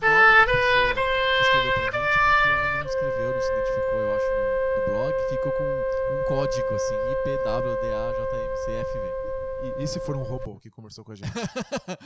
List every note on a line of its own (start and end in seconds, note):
0.02 0.46 A4
0.46 0.94 B4
0.95 1.90 C5
1.92 2.84 D5
2.84 10.45 C5